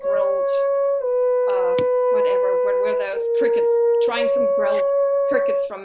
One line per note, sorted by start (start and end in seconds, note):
0.00 1.01 C#5
1.01 3.08 B4
3.12 4.13 A#4
4.13 5.68 C#5